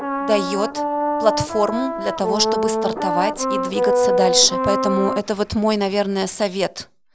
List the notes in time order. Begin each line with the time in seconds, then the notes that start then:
0.00 C#4
0.73 D4
1.48 E4
2.21 A3
2.98 D4
3.36 C4
3.72 B3
4.48 C4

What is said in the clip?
дает платформу для того, чтобы стартовать и двигаться дальше. Поэтому это вот мой, наверное, совет,